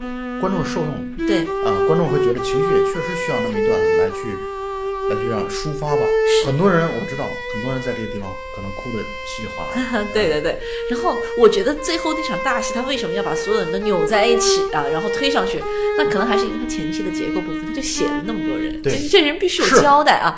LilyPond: \new Staff \with { instrumentName = "viola" } { \time 4/4 \tempo 4 = 102 b2 e'8 g'4 fis'8 | g'4 b'4 a'4 g'4~ | g'2 a'4 b'4~ | b'2 c''2~ |
c''2 ais'2 | c''2 ais'4. gis'8 | g'4 ais'4. gis'4 g'8 | dis'2~ dis'8 d'8 dis'4 | }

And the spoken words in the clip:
观众是受用。的对。啊，观众会觉得情绪也确实需要那么一段的来去来去让抒发吧。很多人我知道，很多人在这个地方可能哭的稀里哗啦。对对对，然后我觉得最后那场大戏，他为什么要把所有人都扭在一起啊，然后推上去？那可能还是因为他前期的结构部分，他就写了那么多人，对这这人必须有交代啊。